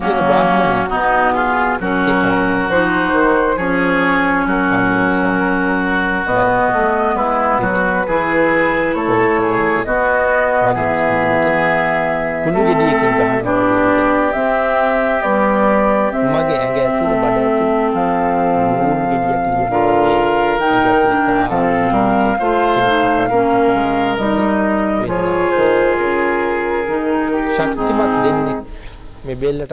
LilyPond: <<
  \new Staff \with { instrumentName = "flute" } { \time 4/4 \tempo 4 = 67 fis'4. gis'8 ais'4 c''4 | cis''4 ais'2 dis''4 | b'2 cis''4 dis''4 | e''2. d''4 |
e''4 d''4 e''2 | f''2. g''4 | f''2. dis''4 | cis''8 c''8 ais'2 gis'4 | }
  \new Staff \with { instrumentName = "oboe" } { \time 4/4 cis'4 dis'8 f'8 fis'2 | gis'4 fis'2. | e'8 fis'8 gis'4 a'8 gis'8 fis'4 | gis'2 a'4 g'4~ |
g'2. a'4~ | a'2 ais'2 | a'8 ais'8 c''4 ais'2 | gis'2~ gis'8 g'8 dis'4 | }
  \new Staff \with { instrumentName = "clarinet" } { \time 4/4 ais4 b4 cis'4 dis'4 | cis'2. b4~ | b4 e'2 b4~ | b2 c'4 d'4 |
c'4 g4 c'2~ | c'2 f'4 dis'8 d'8 | c'4 f'8 dis'8 cis'4 dis'4 | f'2 dis'8. cis'16 c'4 | }
  \new Staff \with { instrumentName = "bassoon" } { \time 4/4 fis4 b,4 fis4 f8 dis8 | f4 fis2 b8 a8 | gis8 fis8 e4 a4 b4 | e2 a4 b4 |
c'4 b4 c'4 a4 | f2 d4 dis4 | f8 g8 a4 ais8 gis8 g4 | f8 dis8 cis4 dis4 gis,4 | }
>>